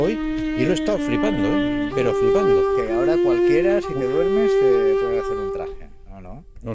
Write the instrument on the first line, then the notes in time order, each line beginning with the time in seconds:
viola
0.00 D#4
0.95 D4
1.90 G4
2.88 F4
3.82 G4